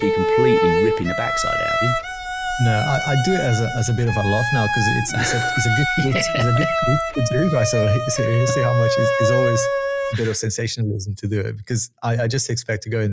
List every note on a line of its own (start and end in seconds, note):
0.00 1.02 A4
1.04 2.02 E5
2.02 4.06 F#5
4.06 5.08 G#5
5.08 6.10 F#5
6.11 7.12 E5
7.14 8.15 D#5
8.15 10.15 C#5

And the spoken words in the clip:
be completely ripping the backside out of you. No, I, I, do it as a, as a bit of a laugh now because it's, it's, a, it's a good it's, a good to do. Right, so see, see how much is, is always a bit of sensationalism to do it because I, I just expect to go in